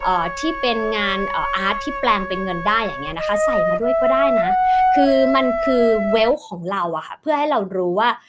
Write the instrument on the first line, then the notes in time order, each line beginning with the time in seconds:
flute
0.00 C#5
3.16 D#5
3.80 E5
4.42 F#5
5.05 E5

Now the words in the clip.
ที่เป็นงานอาร์ตที่แปลงเป็นเงินได้อย่างเงี้ยนะคะ ใส่มาด้วยก็ได้นะคือมันคือเวลของเราอะค่ะ เพื่อให้เรารู้ว่า